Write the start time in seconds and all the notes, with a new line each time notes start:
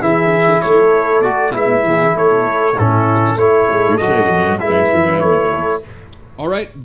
0.00 E3 E4 G#4 E5
0.61 A3 A4 C#5
1.21 F#4 D5
1.51 G#3 E4 B4 E5
1.83 E3 G#4
2.14 A3 A4 C#5
2.74 A2 C#4 E4 A4
3.35 A3 E4 A4 C#5
3.69 G#3
3.97 F#3 F#4 D#5
4.59 G#3 E4 B4 E5
4.91 E3
5.19 A3 C#5
5.50 A4